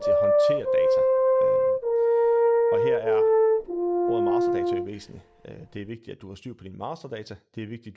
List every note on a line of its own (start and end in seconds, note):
0.00 0.61 D5
0.64 1.82 C5
1.82 3.03 A#4
3.03 3.63 A4
3.68 4.89 F4